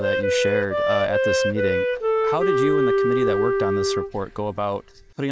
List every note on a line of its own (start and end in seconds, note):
0.00 0.21 C5
0.21 0.65 B4
0.69 1.09 D5
1.09 1.52 C5
1.55 1.98 B4
2.00 2.38 A4
2.38 4.10 G4